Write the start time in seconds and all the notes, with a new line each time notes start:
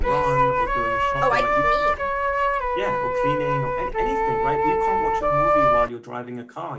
0.02 B4
0.66 C#5
1.30 D5
1.97 C#5
2.59 B4
3.93 A4
5.21 D5